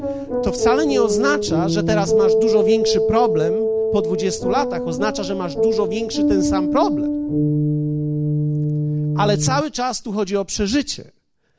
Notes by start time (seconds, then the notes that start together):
0.00 C#4
0.30 B3
0.59 A3
0.88 G#3
1.47 E3
2.07 A3
4.41 B3
4.98 C#4
5.55 A3
6.14 D4
7.29 D3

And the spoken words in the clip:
to wcale nie oznacza, że teraz masz dużo większy problem po 20 latach. Oznacza, że masz dużo większy ten sam problem. Ale cały czas tu chodzi o przeżycie.